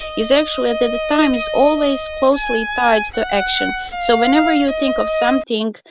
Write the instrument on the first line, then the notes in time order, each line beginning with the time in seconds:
violin
0.00 D#5
2.33 G#5
3.13 F#5
3.91 F5
4.68 D#5